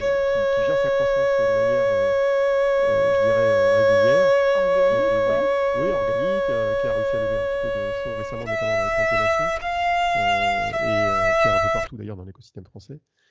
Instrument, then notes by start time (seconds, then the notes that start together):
violin
0.00 C#5
8.45 E5
9.61 F5
10.72 E5